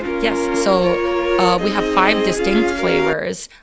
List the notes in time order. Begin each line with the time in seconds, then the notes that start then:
0.00 C#4 F4 A#4
0.06 A#3
0.81 F4 A#4 C#5
1.57 C4 D#4 G#4 D#5
2.37 C#4 F4 F5
2.76 F#4 A#4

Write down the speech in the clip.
Yes, so uh, we have five distinct flavors.